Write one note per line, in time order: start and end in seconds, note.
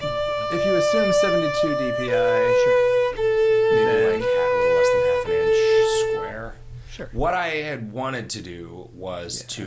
0.00 2.08 D5
2.08 3.13 B4
3.16 4.19 A4
4.19 5.24 B4
5.25 6.31 A4